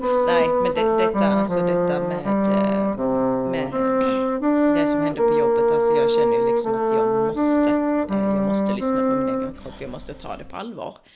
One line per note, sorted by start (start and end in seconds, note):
0.00 0.73 B3
0.75 1.11 A3
1.13 1.48 G3
1.48 2.21 F3
2.24 2.96 G3
2.96 3.69 C3
3.71 4.40 C4
4.40 5.13 D4
5.17 6.63 A#3
6.63 7.33 A3
7.33 8.07 D4
8.08 8.78 G3
8.78 9.51 C4